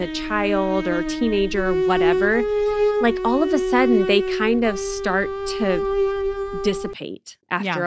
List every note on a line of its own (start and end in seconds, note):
0.00 1.53 D#4
1.53 2.30 F#4
2.32 3.06 G#4
3.06 4.60 F#4
4.63 6.93 G4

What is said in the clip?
a child or teenager, or whatever, like all of a sudden they kind of start to dissipate after Yeah.